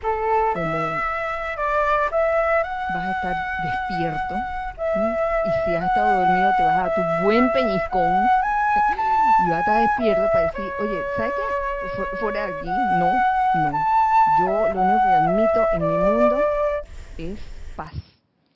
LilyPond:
\new Staff \with { instrumentName = "flute" } { \time 4/4 \tempo 4 = 114 a'4 e''2 d''4 | e''4 fis''2.~ | fis''4 e''2 fis''4~ | fis''4 e''2 fis''4 |
gis''4 a''4 gis''4 e''4 | cis''1 | fis''2 a''4. e''8 | fis''4 e''4 d''2 | }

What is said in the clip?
como vas a estar despierto, y si has estado dormido te vas a dar tu buen peñiscón y vas a estar despierto para decir, oye, ¿sabes qué? Fuera de aquí, no, no. Yo lo único que admito en mi mundo es paz,